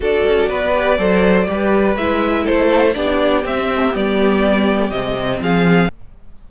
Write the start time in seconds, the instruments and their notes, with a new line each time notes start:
0.00 cello D4, viola F#4, violin A4 D5
0.25 cello C#4
0.49 cello B3, violin B4
0.74 viola G4
0.98 cello F#3, viola A4, violin C5
1.46 cello G3, viola G4, violin B4
1.96 cello G#3, viola E4, violin E5
2.43 cello A3, violin A4 C5
2.94 cello B3, viola D4, violin G4 D5
3.43 viola C4, cello C4, violin E5
3.93 cello G3, viola B3, violin D5
4.90 cello C3, viola C4, violin D#5
5.40 cello F3, violin G#4 F5